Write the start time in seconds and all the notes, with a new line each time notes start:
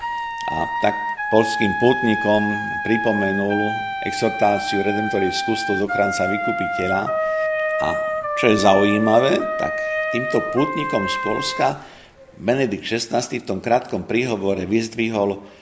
0.00 A#5
1.17 G#5
3.49 G5
5.88 F5
7.05 D#5
8.22 D5
9.39 D#5
10.56 C5